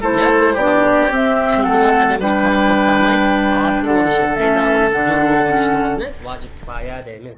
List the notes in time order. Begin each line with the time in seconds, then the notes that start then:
0.00 A3 E4 A4 C5
0.53 B3 D4 G4 D5
1.09 C4 E5
1.63 A3 A4 F#5
2.19 G3 D4 B4 G5
3.83 D3 A4 F#5
4.35 A3 C#4 E5
4.91 D3 D4 F#5
5.46 C#4